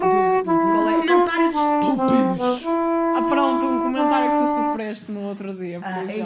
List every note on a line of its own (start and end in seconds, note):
0.00 0.43 F#4
0.43 1.06 E4
1.06 1.27 F4
1.32 1.51 E4
1.51 1.95 D4
1.95 2.36 C4
2.36 2.58 B3
2.61 3.91 E4
3.93 4.77 D4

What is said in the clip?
De, de, de, de é? comentários estúpidos! Ah, pronto, um comentário que tu sofreste no outro dia, por exemplo.